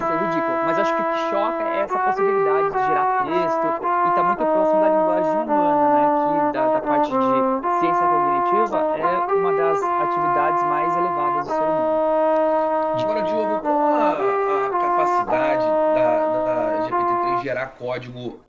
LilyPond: \new Staff \with { instrumentName = "trombone" } { \time 4/4 \tempo 4 = 110 e'2.~ e'8 fis'8 | g'4 fis'4 e'4 f'4 | dis'2 d'2 | dis'8 d'8 c'4 f'2 |
dis'8 f'8 g'4 f'2~ | f'4 dis'2.~ | dis'4 d'4 g'4 f'4 | dis'2. f'4 | }